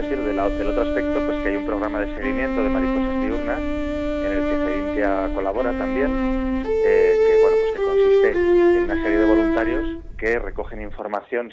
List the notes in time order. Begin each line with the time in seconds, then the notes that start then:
0.00 D4
2.20 C4
3.30 D4
5.56 C4
6.64 A4
7.76 G4
8.32 F4
8.88 E4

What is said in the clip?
decir del otro aspecto, pues que hay un programa de seguimiento de mariposas diurnas en el que Seintia colabora también, que bueno, pues que consiste en una serie de voluntarios que recogen información